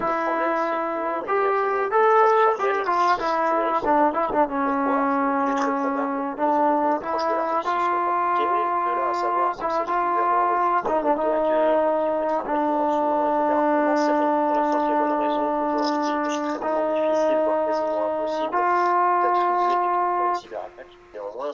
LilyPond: \new Staff \with { instrumentName = "trombone" } { \time 4/4 \tempo 4 = 94 e'2 g'4 a'4 | g'8 f'8 e'4 d'8 e'16 d'16 cis'4~ | cis'2 d'4 e'4 | f'2. e'8 f'8~ |
f'4 dis'16 d'16 dis'2 d'8~ | d'1~ | d'2 dis'2~ | dis'4 f'2. | }